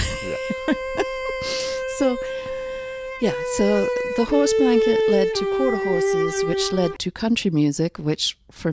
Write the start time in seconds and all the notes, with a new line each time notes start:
0.02 C5
3.21 B4
4.30 A4
5.33 G4